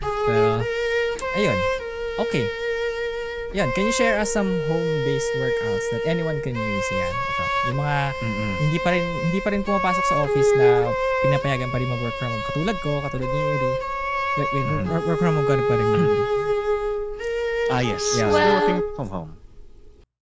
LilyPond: \new Staff \with { instrumentName = "viola" } { \time 4/4 \tempo 4 = 101 gis'4 ais'4 c''4 ais'4~ | ais'2 c''4 ais'4~ | ais'2. c''4 | cis''4 c''2.~ |
c''16 cis''4 gis'4 c''4 cis''8.~ | cis''2~ cis''16 c''4 cis''8.~ | cis''4 gis'2.~ | gis'4 ais'4 gis'2 | }